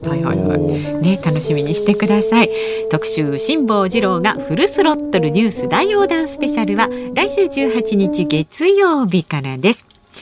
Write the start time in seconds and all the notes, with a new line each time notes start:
0.01 E3
0.41 D3
0.83 D4
1.02 C#4
1.22 B3
1.44 A3
1.64 G#3
2.02 A3
3.92 B3
4.34 C#4
4.73 D4
5.13 A#3
5.56 B3
5.98 C#4
6.37 D4
6.76 B3
7.20 C#4
7.59 A3
8.01 D4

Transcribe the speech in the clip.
はいはいはいね、楽しみにしてください。特集辛坊治郎がフルスロットルニュース大横断スペシャルは来週18日月曜日からです。